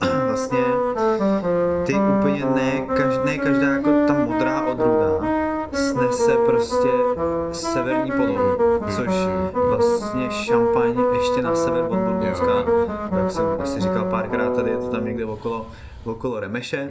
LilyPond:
\new Staff \with { instrumentName = "bassoon" } { \time 4/4 \tempo 4 = 126 c'4 b4 a8 g8 f4 | g4 c4 c'4 cis'4 | d'4 dis'4 dis4 dis'4 | cis'8 b8 ais4 b4 e4 |
e'8 dis'8 cis'8 b8 ais8 gis8 fis4 | b8 ais8 gis4 ais4 b4 | e4 fis4 b8 ais8 gis8 fis8 | e8 cis8 fis4 b,2 | }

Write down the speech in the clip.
vlastně ty úplně ne, kaž, ne každá jako ta modrá odrůda snese prostě severní polohu, Mm, což vlastně šampaň ještě na sever od Burgundska. Jo, jo. Jak jsem asi říkal párkrát, tady je to tam někde okolo, okolo Remeše.